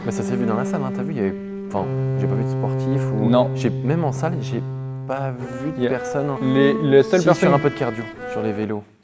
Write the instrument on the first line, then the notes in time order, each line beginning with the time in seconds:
double bass
0.00 G3
1.78 C3
5.44 C4
5.90 B3
6.34 A3
7.25 E4
8.17 B3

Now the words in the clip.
Mais ça s'est vu dans la salle, hein. tu as vu, il y avait... enfin, j'ai pas vu de sportif ou... Non. Même en salle, j'ai pas vu de personnes. Les, les seules personnes. Sur un peu de cardio, sur les vélos.